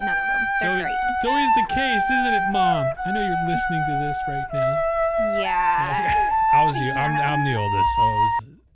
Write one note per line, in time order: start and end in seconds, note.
0.00 0.82 G5
0.82 1.24 F#5
1.25 1.67 A5
1.68 2.52 G5
2.52 2.73 F#5
2.73 2.94 E5
2.96 4.49 F#5
4.49 5.43 E5
5.43 5.85 A5
5.88 6.29 G#5
6.29 6.71 A5
6.72 7.56 G#5
7.56 8.39 A#5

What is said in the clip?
None of them. They're always, great. it's always the case, isn't it, Mom? I know you're listening to this right now. Yeah. I was the I'm Yeah. I'm the oldest, so it was